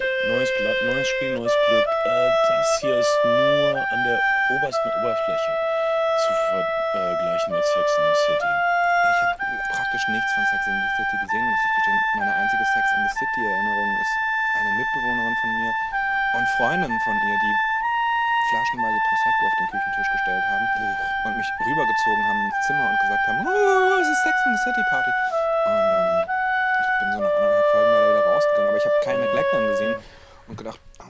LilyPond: \new Staff \with { instrumentName = "clarinet" } { \time 4/4 \tempo 4 = 64 c''4. d''8 e''4 d''4 | g''4 e''2. | d''4 f''4 g''2 | a''4 g''4 a''2~ |
a''4 g''4 a''4 ais''4 | a''4 g''2 a''4 | g''4 fis''2 e''4 | fis''4 d''2 cis''4 | }